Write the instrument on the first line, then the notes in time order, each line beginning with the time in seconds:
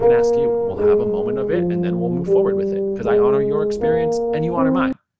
tuba
0.00 A#3
0.77 G#3
1.52 F3
2.26 G3
3.03 G#3
3.80 A#3
4.56 C4